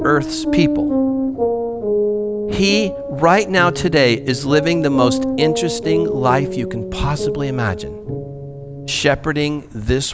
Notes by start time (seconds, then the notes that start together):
0.00 D#4
0.44 D4
0.88 C4
1.37 A#3
1.80 G#3
2.68 C#4
3.57 C#3
4.47 C#4
4.93 C4
5.37 A#3
5.82 G#3
6.25 F#3
7.16 G#3
8.08 C#3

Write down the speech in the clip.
earth's people. He, right now, today, is living the most interesting life you can possibly imagine, shepherding this